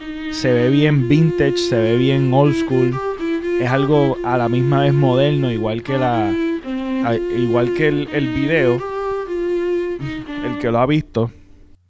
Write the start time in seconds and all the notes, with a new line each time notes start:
0.00 D#4
0.99 F4
2.45 E4
2.70 F4
2.92 G4
3.19 E4
3.42 F4
3.67 G4
3.93 E4
4.13 F4
5.87 D4
6.11 E4
6.63 C4
7.08 F4
8.07 D#4
8.55 F4
8.78 G4
9.26 F4
10.00 D#4
10.26 D4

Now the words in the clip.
se ve bien vintage, se ve bien old school. Es algo a la misma vez moderno, igual que la. igual que el, el video. El que lo ha visto.